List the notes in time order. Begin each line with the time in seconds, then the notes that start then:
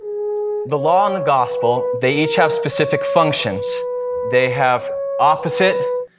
0.00 G#4
0.69 C#5
1.37 B4
2.01 A#4
2.69 C#5
3.37 B4
4.74 C#5
5.38 B4